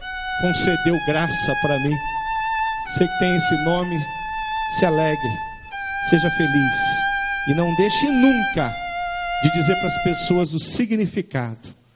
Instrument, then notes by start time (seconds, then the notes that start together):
violin
0.00 F#5
0.92 G#5
1.90 A5
2.85 F#5
3.81 A5
5.71 G5
7.60 A5
8.08 G5
8.57 F5